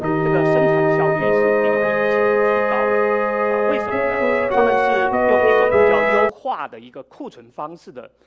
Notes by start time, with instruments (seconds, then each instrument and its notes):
0.00 tuba D#3, trombone D#4, horn G4, trumpet D#5
1.19 tuba G#3, horn C5
1.81 trombone G#4
3.90 tuba C#4, horn C#5, trumpet E5
4.20 tuba B3
4.50 tuba A#3, trombone F#4, trumpet F#5
5.11 tuba B3, horn B4, trumpet D#5
5.40 tuba A3
5.70 tuba G#3, trombone G#4, trumpet E5